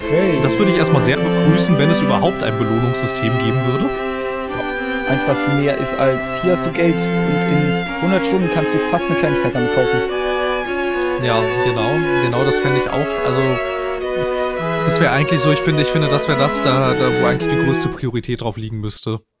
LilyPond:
<<
  \new Staff \with { instrumentName = "violin" } { \time 4/4 \tempo 4 = 107 c''2 d''2 | e''1 | g''4. f''8 e''2 | f''2. gis''4~ |
gis''4 fis''4 gis''2 | a''4 gis''4 fis''4 e''4~ | e''4 dis''4 e''4 cis''4 | dis''4 e''4 fis''4 gis''4 | }
  \new Staff \with { instrumentName = "violin" } { \time 4/4 a'4 g'4 a'4 g'4~ | g'1~ | g'1 | a'2 ais'4 gis'4 |
cis''8 b'8 a'4 d''4 cis''4~ | cis''4. b'8 a'8 b'8 cis''4~ | cis''4 b'2 cis''4 | b'2 a'4 gis'8 fis'8 | }
  \new Staff \with { instrumentName = "viola" } { \time 4/4 e'4. d'8 c'4 b4 | c'1 | d'8 c'8 d'4 c'2~ | c'2 cis'4 dis'4 |
f'4 fis'2 f'4 | fis'4 f'4 fis'4 gis'4 | fis'2 gis'4 fis'4~ | fis'4 b8 cis'8 dis'4 e'4 | }
  \new Staff \with { instrumentName = "cello" } { \time 4/4 a4 e4 f4 g4 | c2. c'4 | b2 c'4 c4 | f2 ais4 c'4 |
cis'4 d'8 cis'8 b4 cis'8 b8 | a8 b8 cis'4 d'4 cis'8 b8 | ais4 b4 e4 ais4 | b8 a8 gis4 fis16 dis16 fis8 e4 | }
>>